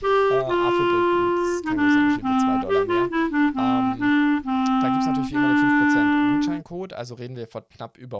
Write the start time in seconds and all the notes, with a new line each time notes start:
0.02 G4
0.46 F4
1.63 D#4
1.75 D4
2.20 C4
2.67 G4
2.86 F4
3.09 E4
3.30 D4
3.52 C4
3.97 D4
4.43 C4
5.30 D4